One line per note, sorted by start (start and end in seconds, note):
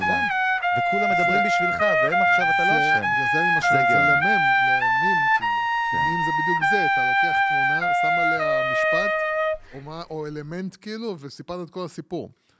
0.00 0.30 G#5
0.30 0.60 F#5
0.62 1.79 F5
1.79 2.09 D#5
2.11 2.40 F5
2.40 3.00 G5
3.01 3.61 G#5
3.62 4.21 F5
4.21 4.80 G5
4.80 5.40 A5
5.41 6.60 A#5
6.60 7.80 G5
7.81 8.39 F5
8.39 9.59 D#5